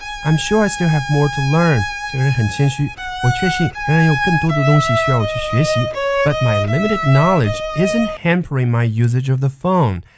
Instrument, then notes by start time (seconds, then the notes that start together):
violin
0.00 G#5
2.96 F#5
3.74 G#5
4.49 E5
5.19 D#5
5.94 C#5
6.30 D#5
6.67 E5
7.43 D#5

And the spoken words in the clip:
I'm sure I still have more to learn。这个人很谦虚，我确信仍然有更多的东西需要我去学习。But my limited knowledge isn't hampering my usage of the phone。